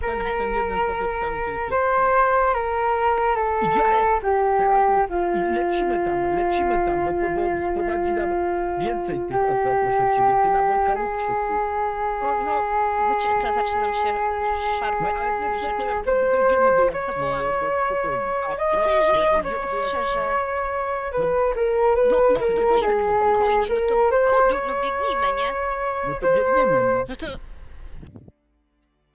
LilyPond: \new Staff \with { instrumentName = "flute" } { \time 4/4 \tempo 4 = 71 ais'2 c''4 ais'4 | a'4 g'4 f'2~ | f'2. g'4~ | g'4 gis'2.~ |
gis'2. c''4 | cis''2 dis''4 cis''4~ | cis''4 b'8 ais'8 b'8 ais'8 gis'4 | ais'8 c''8 cis''2 c''4 | }